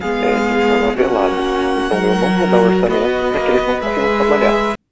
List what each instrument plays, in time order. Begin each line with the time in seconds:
0.00 cello G#3, viola B3, violin G#4 F5
0.96 cello A#3, viola C#4, violin F#4 F#5
1.90 cello F#3, viola F#4, violin A#4
2.88 cello B3, violin B4 D#5
3.34 cello A#3
3.59 cello B3
3.81 cello G#3, viola G#4, violin E5